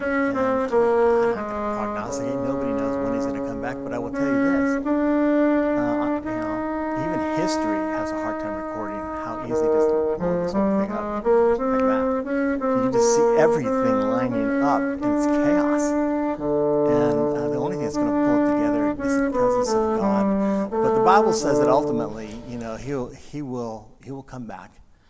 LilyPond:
\new Staff \with { instrumentName = "bassoon" } { \time 4/4 \tempo 4 = 87 cis'8 c'8 ais4 gis4 cis4~ | cis2 cis'4 d'4~ | d'4 dis'2.~ | dis'4.~ dis'16 dis4 f8 g8 gis16~ |
gis16 ais8 c'4 cis'8 c'8 ais4 c'16~ | c'8. cis'4 d'2 d16~ | d2 d'4. cis'8 | b8 a8 g4 a4 d4 | }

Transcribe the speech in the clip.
and I mean, I'm not going to prognosticate. Nobody knows when he's going to come back. But I will tell you this: uh, you know, even history has a hard time recording how easy it is to blow this whole thing up like that. You just see everything lining up, and it's chaos. And uh, the only thing that's going to pull it together is the presence of God. But the Bible says that ultimately, you know, he'll, he will he will come back,